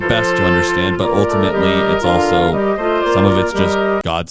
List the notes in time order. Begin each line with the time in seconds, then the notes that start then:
0.00 F3 F4 A4 C5
1.01 A#3 A#4 D5
1.28 A3
1.50 G3 G4 D#5
2.01 D3 F4 F5
2.51 G3 G4 D#5
2.76 A3 F4 C5
3.00 A#3 D5
3.28 A#4
3.51 G3 G4 D#5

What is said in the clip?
best to understand, but ultimately, it's also some of it's just God